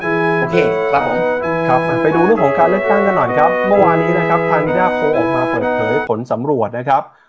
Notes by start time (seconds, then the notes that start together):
0.00 E3 E4 G#4 G#5
0.49 A3 C#5 F#5
0.96 B3 D#4 B4
1.39 E3 E4 G#5
1.88 E4
2.11 D#4 F#4
2.35 C#4 G#4 C#5 E5
2.60 B3
2.83 A3 F#4
3.04 F#3
3.26 B3 B4 D#5
3.72 E3 G#4 E5
4.66 B3 D#4 F#5
5.13 E4 G#5
5.59 B3 D#4 F#5
5.83 A4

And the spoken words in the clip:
โอเคครับผมครับไปดูเรื่องของการเลือกตั้งกันหน่อยครับ เมื่อวานนี้นะครับทางนิด้าโพออกมาเปิดเผยผลสำรวจนะครับ